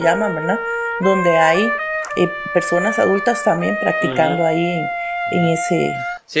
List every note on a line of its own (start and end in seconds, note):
0.00 1.02 A#4
1.02 1.54 C5
1.54 1.78 D5
1.78 2.04 D#5
2.09 3.59 D5
3.59 4.11 D#5
4.15 6.17 F5